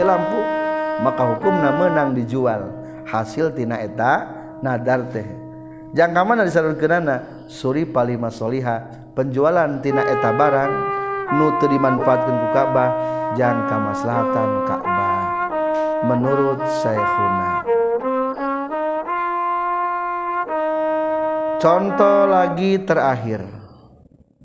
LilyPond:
\new Staff \with { instrumentName = "trombone" } { \time 4/4 \tempo 4 = 85 dis'2 d'4 dis'4~ | dis'1~ | dis'1~ | dis'2 gis'4 g'4 |
f'4 dis'2 cis'4 | c'4 f'4 dis'4 cis'8 dis'8 | f'4 ais8 c'8 cis'8 dis'8 f'4~ | f'4 dis'2 cis'4 | }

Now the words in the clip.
lampu. Maka hukumna menang dijual. Hasil tina eta nadar teh. Jangka mana disalurkeunana? Suri palima soliha penjualan tina eta barang nu teu dimanfaatkeun ku Ka'bah jang kamaslahatan Ka'bah. Menurut Syekhuna. Contoh lagi terakhir.